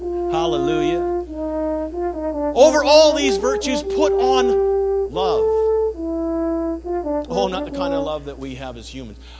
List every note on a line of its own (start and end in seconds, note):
0.00 1.27 F4
1.27 1.91 D#4
1.92 2.13 F4
2.13 2.33 D#4
2.33 2.54 D4
2.55 2.77 C4
2.77 2.98 D4
2.98 3.19 D#4
3.20 3.39 G4
3.39 3.60 G#4
3.63 3.82 D4
3.82 5.11 G4
5.12 5.94 A4
5.94 6.80 E4
6.84 7.04 F4
7.04 7.25 D4
7.28 7.49 B3
7.50 7.56 C4
7.56 7.67 D4
7.69 8.12 C#4